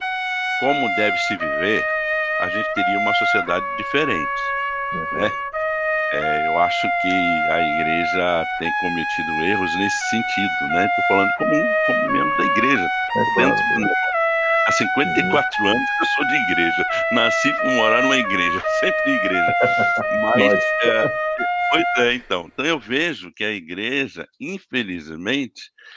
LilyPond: \new Staff \with { instrumentName = "trumpet" } { \time 4/4 \tempo 4 = 87 fis''4 f''4 dis''2 | f''4 cis''2. | dis''4 f''2. | fis''8 gis''2 fis''4 f''8~ |
f''8 dis''4 cis''4 fis''8 ais''8 gis''8 | fis''8 e''4 fis''4 gis''4 fis''8~ | fis''8 e''4 dis''4 cis''8 dis''4 | f''4 dis''2 f''4 | }